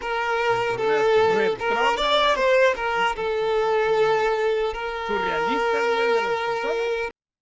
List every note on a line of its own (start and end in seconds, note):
0.01 0.77 A#4
0.77 1.56 A4
1.59 1.97 A#4
1.97 2.35 D5
2.35 2.74 C5
2.76 3.15 A#4
3.15 4.73 A4
4.73 7.10 A#4